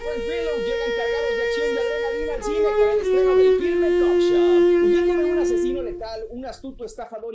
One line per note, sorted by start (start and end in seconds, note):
0.00 2.40 A#4
2.41 3.01 G#4
3.02 3.59 F#4
3.59 5.99 F4